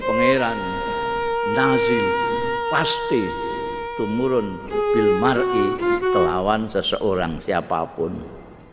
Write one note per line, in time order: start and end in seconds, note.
0.00 0.36 C5
0.36 4.67 A#4
4.70 5.34 G#4
5.35 5.79 F#4
5.79 6.00 F4
6.00 6.43 F#4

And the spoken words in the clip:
pangeran. Nazil pasti tumurun bil mar'i kelawan seseorang siapapun.